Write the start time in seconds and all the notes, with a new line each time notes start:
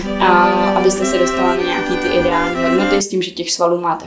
0.00 G3 B3 G4 D5
0.97 C4 E5
1.57 B3 D4 G5
2.31 F5
2.53 C4 E5
2.77 D4 F5